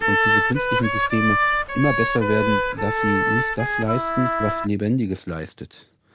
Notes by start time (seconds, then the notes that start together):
0.00 A4
0.55 B4
0.82 C#5
1.09 D5
1.67 C#5
2.20 B4
2.77 A4
3.57 G#4
3.87 E4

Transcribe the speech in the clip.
und diese künstlichen Systeme immer besser werden, dass sie nicht das leisten, was Lebendiges leistet.